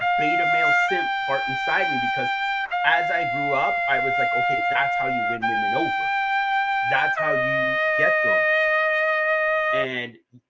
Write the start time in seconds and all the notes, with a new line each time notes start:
0.00 F5
0.88 G5
2.70 F5
5.41 G5
7.16 D#5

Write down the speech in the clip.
beta male simp part inside me because as I grew up, I was like, okay, that's how you win women over. That's how you get them. And